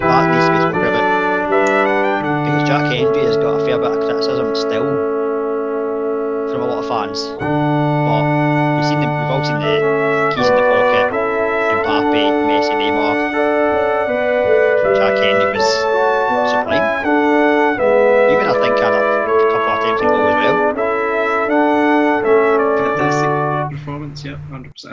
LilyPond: <<
  \new Staff \with { instrumentName = "trumpet" } { \time 4/4 \tempo 4 = 81 b'4 d''4 e''8 fis''16 g''16 fis''4 | e''1~ | e''2 fis''2~ | fis''4 e''4 d''4 e''4 |
fis''1 | e''4 a''4. gis''8 fis''4 | e''4 d''4 cis''4 d''4 | e''4 fis''4 e''8 d''4. | }
  \new Staff \with { instrumentName = "horn" } { \time 4/4 g'4 a'4 b'4 a'4~ | a'1~ | a'1~ | a'2 b'4 a'4~ |
a'2 d''2~ | d''4 cis''4 d''8 e''8 a'4 | b'2 a'4. gis'8 | a'1 | }
  \new Staff \with { instrumentName = "trombone" } { \time 4/4 e'4 d'2. | cis'1~ | cis'2 d'2~ | d'4~ d'16 cis'8. fis'4 e'4 |
d'2 a'4 b'4~ | b'4 a'8 fis'4 e'8 d'4 | b4 e'2 d'4 | e'4 d'4 cis'4 fis'4 | }
  \new Staff \with { instrumentName = "tuba" } { \time 4/4 e4 fis4 g4 d4 | a1~ | a2 d2~ | d4 a4 b4 cis'4 |
d'2~ d'8 cis'8 b8 a8 | g4 a4 b8 cis'8 d'4 | gis2 a4 b4 | cis'4 d'4 a4 d4 | }
>>